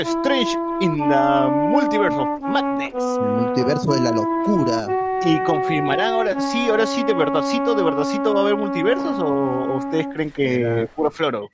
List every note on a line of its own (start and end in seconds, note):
0.00 0.95 E4
0.95 2.38 D4
2.38 2.87 C#4
2.91 3.84 B3
3.84 4.81 E4
4.83 6.28 F#4
6.29 10.16 C#4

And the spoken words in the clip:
Strange in the Multiverse of Madness. El multiverso de la locura. Y confirmarán ahora sí, ahora sí, de verdadcito, de verdadcito va a haber multiversos o, o ustedes creen que puro floro,